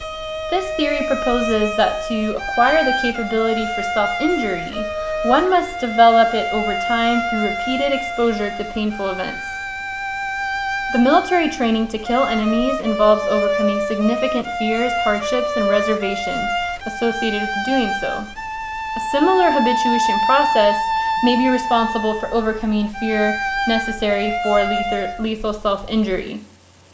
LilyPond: \new Staff \with { instrumentName = "violin" } { \time 4/4 \tempo 4 = 76 dis''2. g''4 | f''2 dis''4 f''4~ | f''2.~ f''16 g''8.~ | g''2.~ g''16 f''8 dis''16~ |
dis''16 d''4. dis''8 f''4 d''8.~ | d''16 f''4 g''2 a''8.~ | a''1~ | a''4 g''4. f''4. | }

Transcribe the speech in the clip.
This theory proposes that to acquire the capability for self injury, one must develop it over time through repeated exposure to painful events. The military training to kill enemies involves overcoming significant fears, hardships, and reservations associated with doing so. A similar habituation process may be responsible for overcoming fear necessary for lethal self injury.